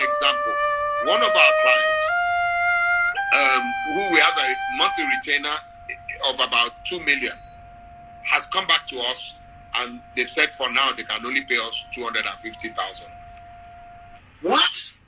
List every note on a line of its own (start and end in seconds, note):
0.00 1.04 D5
1.04 2.08 D#5
2.08 3.13 F5
3.15 5.24 G5
5.24 14.19 F5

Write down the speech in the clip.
example. One of our clients, um, who we have a monthly retainer of about two million, has come back to us and they've said for now they can only pay us two hundred and fifty thousand. What?